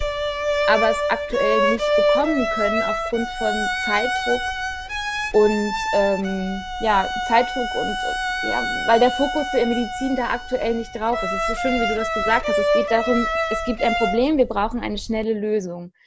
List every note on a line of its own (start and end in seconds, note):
0.00 1.30 D5
1.33 1.77 C#5
1.78 2.23 D5
2.24 3.12 E5
3.12 4.88 F#5
4.88 5.33 G#5
5.33 6.22 A5
6.24 11.12 F#5
11.12 11.56 E5
11.56 11.98 F5
11.98 12.42 E5
12.43 12.87 D5
12.87 13.76 E5
13.78 14.22 F5